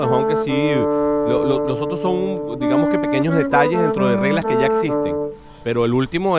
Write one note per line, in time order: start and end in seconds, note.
0.00 0.45 A3
0.46 2.58 D3
2.58 3.26 D4
3.26 3.49 C#4
3.50 3.71 B3
3.71 3.94 A3
3.95 4.40 G3
4.41 4.85 A3
4.85 5.30 D3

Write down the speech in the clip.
de home, que sí, Lo- lo- los otros son, digamos que pequeños detalles dentro de reglas que ya existen. Pero el último